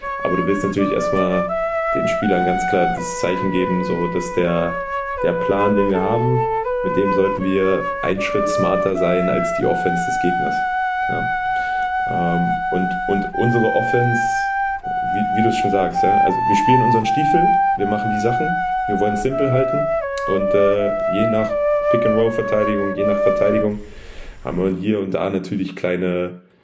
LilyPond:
\new Staff \with { instrumentName = "flute" } { \time 4/4 \tempo 4 = 81 cis''4 d''4 e''4 fis''4 | b'2 cis''4 b'4 | a'4 b'4 cis''4 d''4 | e''4 fis''2.~ |
fis''2 g''2 | fis''4. g''8 a''4 g''4 | fis''2 e''4 cis''8 d''8 | e''4 d''4 cis''4 d''4 | }